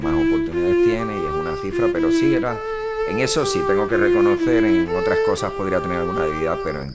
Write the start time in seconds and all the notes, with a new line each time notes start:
0.02 E4
0.52 F4
0.98 G4
1.72 F4
1.95 E4
2.46 A4
3.40 G4
3.90 F4
4.38 E4
4.87 A4
5.37 G4